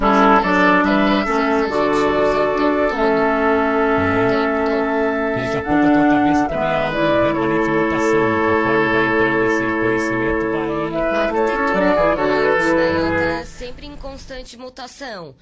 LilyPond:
<<
  \new Staff \with { instrumentName = "flute" } { \time 4/4 \tempo 4 = 143 a'4 d''4 e''2 | d''2. e''4~ | e''1~ | e''4. fis''2 e''8~ |
e''8 d''4 cis''2~ cis''8~ | cis''1~ | cis''4. d''8 e''4 cis''4 | d''4 cis''8 b'2~ b'8 | }
  \new Staff \with { instrumentName = "oboe" } { \time 4/4 e'4 a'4 b'4 a'4~ | a'1~ | a'1~ | a'2.~ a'8 b'8~ |
b'4. a'2~ a'8~ | a'1~ | a'2 b'4 a'4~ | a'8 gis'8 a'2 gis'4 | }
  \new Staff \with { instrumentName = "clarinet" } { \time 4/4 cis'4 d'2 cis'4 | fis'2. cis'4~ | cis'1~ | cis'4. d'2 b8~ |
b8 e'2.~ e'8~ | e'1~ | e'1 | d'8 e'8 fis'4 e'2 | }
  \new Staff \with { instrumentName = "bassoon" } { \time 4/4 g4 fis4 g4 a4 | d2 d'4 a4~ | a1~ | a4. d'2 gis8~ |
gis4. a2~ a8~ | a1~ | a2~ a8 gis8 a8 cis'8 | fis8 e8 d4 e2 | }
>>